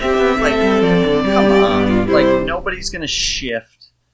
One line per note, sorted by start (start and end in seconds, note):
0.00 1.65 C4
0.00 0.17 C4
0.00 0.39 G4
0.00 0.82 E5
0.17 0.38 B3
0.39 0.60 A3
0.39 1.23 A4
0.61 0.81 G3
0.81 1.02 F3
0.81 2.07 D5
1.05 1.24 D3
1.24 1.65 G3
1.24 1.87 G4
1.65 2.07 G2
1.65 2.06 B3
1.88 2.07 F4
2.06 2.49 C3
2.06 2.48 G3
2.06 2.48 E4
2.06 2.49 C5